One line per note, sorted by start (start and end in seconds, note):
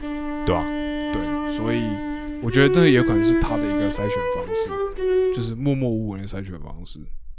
0.00 2.48 D4
2.49 2.96 F#4
2.96 3.46 E4
3.47 3.94 D4
3.94 4.44 B4
4.47 4.68 A4
4.68 4.93 G4
4.97 5.46 F#4